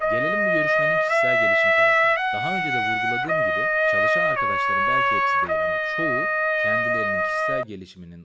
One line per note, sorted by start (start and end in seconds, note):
0.00 1.09 D#5
1.09 2.17 E5
2.17 3.26 F#5
3.27 4.35 D#5
4.35 5.44 C#5
5.47 7.63 D#5